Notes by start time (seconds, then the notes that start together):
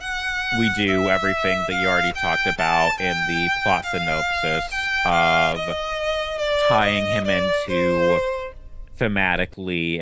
0.00 F#5
0.87 E5
1.70 F5
2.15 G5
2.57 A5
2.97 G5
3.83 F5
4.71 G5
5.11 F5
5.55 D#5
6.38 D5
6.81 D#5
7.24 D5
7.68 C5